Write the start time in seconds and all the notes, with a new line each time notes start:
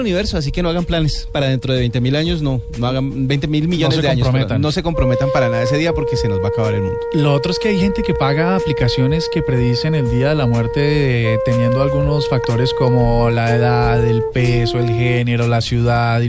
0.00 A#4
4.92 C5
5.86 A#4
11.22 C5
12.07 A#4
13.45 A4
14.35 F4